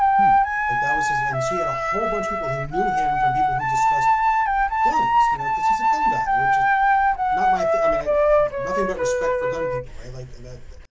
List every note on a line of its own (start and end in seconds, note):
0.00 0.44 G5
0.44 1.32 G#5
1.32 2.67 E5
2.70 3.59 F#5
3.59 4.46 A5
4.46 4.68 G5
4.70 4.92 A5
4.92 5.36 A#5
5.38 6.25 A5
6.25 7.15 G5
7.16 7.57 F#5
7.57 8.02 E5
8.05 8.49 D5
8.51 8.96 C#5
8.96 9.85 B4